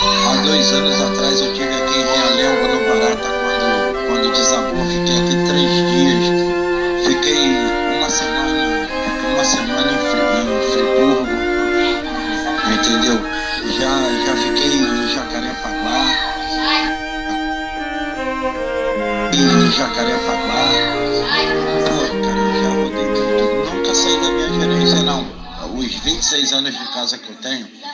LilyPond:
<<
  \new Staff \with { instrumentName = "violin" } { \time 4/4 \tempo 4 = 76 d''2 e''4 fis''4 | g''4 e''4 a''2~ | a''4~ a''16 f''4 g''4 gis''8.~ | gis''16 g''8 f''8 dis''4 f''4 g''8.~ |
g''8. gis''8 ais''4. gis''8 g''8.~ | g''1 | f''8 g''16 gis''16 f''2 dis''4 | ais'4 c''4 ais'4 gis'4 | }
  \new Staff \with { instrumentName = "violin" } { \time 4/4 b'2 c''2 | d''4 c''2.~ | c''4~ c''16 ais'2 c''8.~ | c''16 d''4 c''4 ais'4.~ ais'16~ |
ais'1~ | ais'2. c''4~ | c''8 gis'8 ais'4. gis'8 g'4 | ais'4 gis'4 f'2 | }
  \new Staff \with { instrumentName = "viola" } { \time 4/4 g'2. a'4 | g'2 f'2~ | f'2~ f'16 dis'4.~ dis'16~ | dis'16 d'4 g'4 f'4 dis'8.~ |
dis'4~ dis'16 f'2 dis'8.~ | dis'1~ | dis'4. c'8 d'4 ais4 | dis'2 cis'4 c'4 | }
  \new Staff \with { instrumentName = "cello" } { \time 4/4 g2 c'4 b8 a8 | b4 c'4 f2~ | f16 f'4 d'4 dis'4 c'8.~ | c'16 b4 c'4 d'4 dis'8.~ |
dis'4~ dis'16 d'2 dis'8.~ | dis'2~ dis'8 d'8 c'8 ais8 | gis8 f8 ais4 ais,4 dis4 | g4 gis4 ais4 f4 | }
>>